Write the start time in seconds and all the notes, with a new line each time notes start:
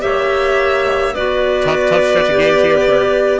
0.00 A#3 G4 C#5 E5
1.14 B3 F#4 B4 D5
2.29 G4